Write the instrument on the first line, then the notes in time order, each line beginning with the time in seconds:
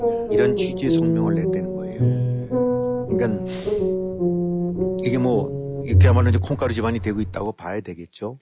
tuba
0.00 A#3
0.28 G#3
0.56 F#3
0.85 E3
1.42 F#3
1.98 B2
2.50 B3
3.08 F#3
3.65 G#3
3.78 F#3
4.18 F3
4.77 F#3
5.31 C#3
5.90 F#2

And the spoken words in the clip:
네. 이런 취지의 성명을 냈다는 거예요. 예. 그러니까 음. 이게 뭐, 이게 그야말로 이제 콩가루 집안이 되고 있다고 봐야 되겠죠.